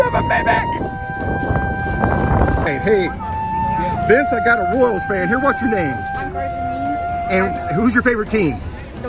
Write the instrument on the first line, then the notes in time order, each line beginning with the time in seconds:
flute
0.00 A#5
0.79 G5
3.18 A5
3.95 F5
4.74 G5
6.32 F5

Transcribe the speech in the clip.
of them, baby. Hey, hey, Vince, I got a Royals fan here. What's your name? I'm Carson Means. And who's your favorite team? The